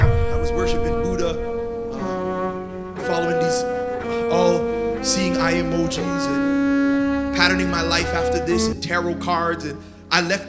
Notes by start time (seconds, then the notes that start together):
0.00 A#3
1.97 F#3
3.02 B3
4.02 A#3
4.98 C4
6.00 C#4
8.01 B3
8.50 A3